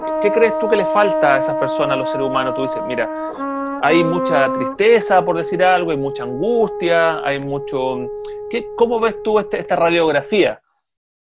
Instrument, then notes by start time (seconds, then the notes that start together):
trombone
0.00 D#4
3.36 C#4
3.85 C4
4.75 G#4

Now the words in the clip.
¿qué, crees tú que les falta a esas personas, a los seres humanos? Tú dices, mira, hay mucha tristeza, por decir algo, hay mucha angustia, hay mucho... ¿Qué, ¿Cómo ves tú este, esta radiografía?